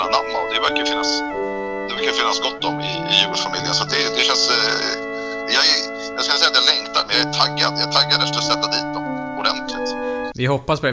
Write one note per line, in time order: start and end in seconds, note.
0.00 0.66 C#4
0.00 0.64 E4
0.00 1.30 A4
0.00 0.67 E5
0.64 1.93 D4
0.64 1.31 D4
0.64 1.30 F#5
1.30 1.95 G3
1.30 1.94 B4
1.30 2.59 E5
1.94 2.60 A3
1.94 2.61 C#4
1.94 9.68 A4
2.59 2.91 D3
2.59 3.87 D4
2.59 3.86 F#5
2.91 3.24 E3
3.24 3.56 F#3
3.59 3.89 D3
3.86 7.10 A3
3.86 7.09 C#4
3.86 7.09 E5
7.10 8.39 D3
7.10 10.32 D4
7.10 9.70 F#5
8.43 9.04 D4
9.04 9.67 C4
9.67 10.31 B3
9.67 10.32 B4
9.67 10.32 G#5